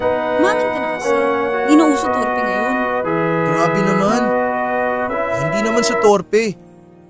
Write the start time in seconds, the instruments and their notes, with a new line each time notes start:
0.00 tuba B3, trombone D#4, horn B4, trumpet F#5
1.01 tuba A#3, trombone C#4, horn C#5
1.53 trombone F#4
2.02 tuba B3, horn B4, trumpet D#5
3.03 tuba E3, trombone G#4, trumpet E5
4.06 tuba B3, trombone F#4, trumpet D#5
5.08 tuba C#4, trombone E4, trumpet E5
5.60 horn A#4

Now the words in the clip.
Umamin ka na kasi. Hindi na uso torpe ngayon. Grabe naman. Hindi naman sa torpe.